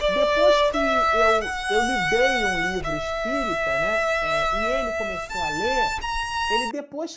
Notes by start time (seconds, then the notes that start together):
0.00 D5
0.73 E5
1.41 F#5
2.83 E5
5.28 A5
6.01 A#5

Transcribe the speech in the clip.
depois que eu, eu lhe dei um livro espírita, né? É, e ele começou a ler, ele depois